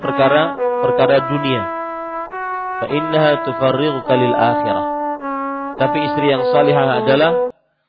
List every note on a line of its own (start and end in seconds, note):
0.02 0.57 C#4
0.57 1.15 B3
1.15 2.31 E4
2.31 2.88 F#4
2.90 4.05 E4
4.05 5.19 D4
5.19 5.77 C#4
5.78 6.33 D4
6.33 6.90 B3
6.90 7.19 A3
7.21 7.50 B3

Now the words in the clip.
perkara perkara dunia. Fa innaha tufarrighuka lil akhirah. Tapi istri yang salihah adalah